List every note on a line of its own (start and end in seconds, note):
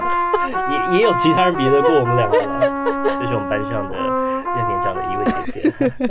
0.00 0.50 F4
0.53 1.02 F#4
1.02 1.53 F4
1.53 2.04 F#4
2.05 2.29 F4
2.29 2.41 D#4
2.41 3.93 C#4
3.97 4.44 C4
4.44 4.94 F4
4.94 5.45 F#4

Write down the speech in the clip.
也也有其他人比得过我们两个了，就是我们班上的比较年长的一位姐姐，